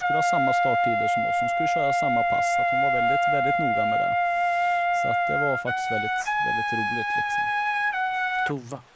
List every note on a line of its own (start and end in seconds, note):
0.00 5.66 F5
5.66 6.23 F#5
6.25 7.92 G#5
7.92 8.49 F#5